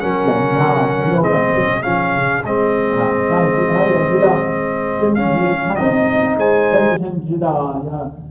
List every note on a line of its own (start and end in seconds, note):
0.00 1.21 F#3
0.00 1.21 C#4
0.00 1.23 A#4
0.00 1.21 F#5
1.21 1.51 G#3
1.21 1.81 C4
1.21 6.37 G#4
1.21 1.82 D#5
1.55 1.85 F#3
1.81 2.15 F3
1.81 2.42 C#4
1.81 2.43 F5
2.15 2.44 C#3
2.44 5.17 G#3
2.44 5.17 C4
2.44 5.15 D#5
5.15 5.77 C#4
5.15 5.75 F5
5.75 6.36 C4
5.75 6.97 D#4
5.75 6.35 D#5
6.36 6.97 G#3
6.36 6.97 C5
6.36 6.97 G#5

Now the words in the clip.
显他很有本事是，啊，但是他也知道深知忏悔呀、深深知道要